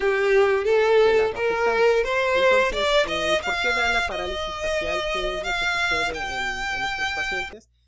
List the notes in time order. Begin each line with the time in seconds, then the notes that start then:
0.00 G4
0.64 A4
1.35 A#4
2.04 C5
2.72 D5
3.07 D#5
3.42 F5
4.10 D#5
5.43 F5
6.14 G5